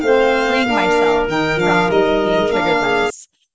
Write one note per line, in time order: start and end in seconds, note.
0.00 0.64 A3
0.00 0.65 C4
0.00 0.65 C5
0.00 1.24 F5
0.66 1.27 A#3
0.66 1.27 D4
0.66 2.81 A#4
1.27 1.56 D#3
1.27 1.58 D#4
1.27 1.59 G5
1.56 1.87 F3
1.56 1.87 D4
1.56 1.90 F5
1.87 2.36 G3
1.87 2.48 D#4
1.87 2.51 D#5
2.36 2.49 G#3
2.48 3.10 A#3
2.48 3.10 D4
2.48 3.10 F5
2.81 3.10 G#4